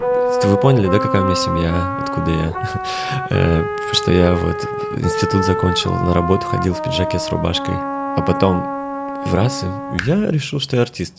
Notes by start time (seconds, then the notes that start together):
0.00 B3
0.83 C4
1.67 C#4
2.53 F#4
3.31 G#4
5.02 A4
5.84 F4
6.68 D#4
7.50 C#4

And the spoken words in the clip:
вы поняли, да, какая у меня семья, откуда я? Э, что я вот институт закончил, на работу ходил в пиджаке с рубашкой, а потом в раз и я решил, что я артист.